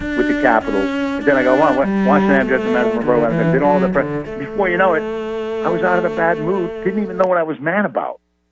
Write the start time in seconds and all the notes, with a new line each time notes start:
0.00 D4
0.61 C#4
1.21 D4
1.83 G3
2.41 A3
3.02 D3
3.29 E3
3.64 F#3
3.96 D3
4.25 A3